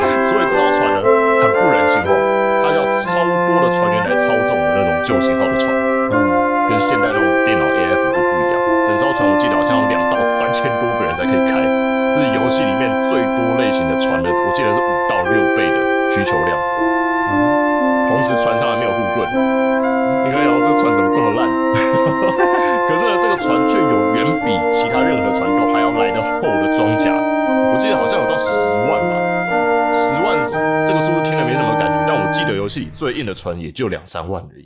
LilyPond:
<<
  \new Staff \with { instrumentName = "trumpet" } { \time 4/4 \tempo 4 = 59 c''4 e''8 f''8 g''4 a''4 | g''4 e''4 f''4 g''4 | a''2 g''2~ | g''2 a''4 g''4 |
a''2 g''4. f''8~ | f''8. ais''4~ ais''16 a''4 f''4~ | f''2 g''2 | f''2 g''2 | }
  \new Staff \with { instrumentName = "horn" } { \time 4/4 g'4 c''4 b'4 c''4 | d''4 c''4. b'8 c''4~ | c''4 d''2 c''4~ | c''1~ |
c''4 d''2 c''4 | ais'4 c''2 a'4 | ais'2. c''4~ | c''4 ais'2. | }
  \new Staff \with { instrumentName = "trombone" } { \time 4/4 e'8 d'8 c'8 d'8 e'4 f'4 | g'2 f'4 g'4 | f'2. e'4~ | e'2 f'4 g'4 |
f'2. e'4 | f'4 c'4 f'4 c'4 | d'8 dis'8 f'8 d'8 dis'2~ | dis'4 d'4 dis'4 d'4 | }
  \new Staff \with { instrumentName = "tuba" } { \time 4/4 c'8 b8 a4 g4 f4 | b4 c'4 d'4 e'4 | f'8 e'8 d'8 c'8 ais4 c'4~ | c'2 f'4 e'4 |
f'8 e'8 d'8 c'8 ais4 c'4 | d'4 e'4 f'4 dis'4 | ais8 c'8 d'8 ais8 dis'8 d'8 c'8 ais8 | gis8 f8 ais4 dis2 | }
>>